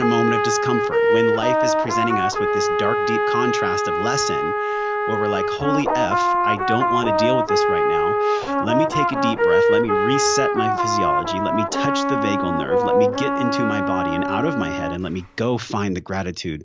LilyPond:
\new Staff \with { instrumentName = "trombone" } { \time 4/4 \tempo 4 = 128 gis'2 ais'4 dis'4 | f'8 fis'8 gis'2.~ | gis'1 | cis'8 dis'8 f'4 fis'8 f'8 dis'4 |
gis'2 cis'8 dis'8 f'8 cis'8 | ais'4 gis'4. fis'8 f'4 | e'4 cis'2 b4 | cis'1 | }